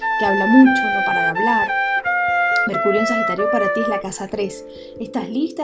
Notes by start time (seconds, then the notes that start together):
0.00 A5
0.65 G5
1.34 A5
1.68 G5
2.03 F5
2.72 E5
3.37 D5